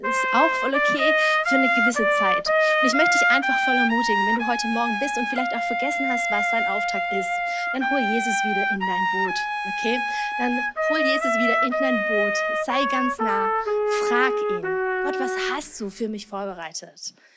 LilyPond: \new Staff \with { instrumentName = "trumpet" } { \time 4/4 \tempo 4 = 123 c''4. d''8 dis''4 f''4 | d''4 dis''4 f''4 g''4 | ais''4 gis''2 f''4~ | f''1 |
g''2 ais''4 gis''4~ | gis''2 dis''4 e''4 | dis''2 cis''4 a'4 | gis'2 fis'2 | }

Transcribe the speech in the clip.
Ist auch voll okay für eine gewisse Zeit. Und ich möchte dich einfach voll ermutigen, wenn du heute Morgen bist und vielleicht auch vergessen hast, was dein Auftrag ist, dann hol Jesus wieder in dein Boot, okay? Dann hol Jesus wieder in dein Boot, sei ganz nah, frag ihn. Gott, was hast du für mich vorbereitet?